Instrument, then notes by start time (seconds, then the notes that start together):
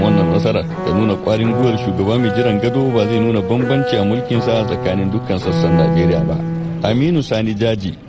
double bass
0.00 E3
0.74 F#3
1.48 B2
2.19 B3
2.88 A#3
3.63 B3
4.35 B2
5.43 E3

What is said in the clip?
wannan nasarar da nuna kwarin gwiwar shugaba mai jiran gado ba zai nuna bambanci a mulkinsa tsakanin dukkan sassan Najeriya ba. Aminu Sani Jaji